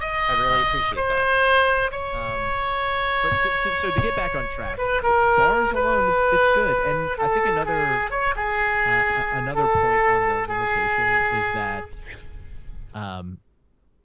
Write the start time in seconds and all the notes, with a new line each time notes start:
0.00 D#5
0.95 C5
1.91 C#5
4.77 B4
5.03 A#4
5.74 B4
7.17 A4
7.65 G#4
8.10 C#5
8.35 G#4
9.54 A4
10.48 G#4